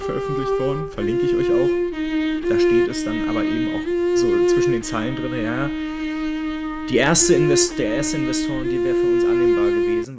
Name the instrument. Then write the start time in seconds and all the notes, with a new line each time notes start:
viola
0.00 G4
0.98 F4
1.92 D#4
2.43 F4
2.89 D#4
3.85 F4
4.82 D#4
7.20 F4
7.70 D#4
8.63 F4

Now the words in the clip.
veröffentlicht worden, verlinke ich euch auch. Da steht es dann aber eben auch so zwischen den Zeilen drin, ja, die erste Invest der erste Investoren, die wäre für uns annehmbar gewesen,